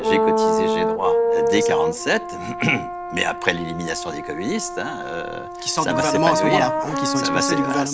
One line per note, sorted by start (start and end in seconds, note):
0.00 0.98 A3
0.98 1.94 A#3
1.94 5.88 F4
5.88 6.87 D#4
6.90 7.86 C#4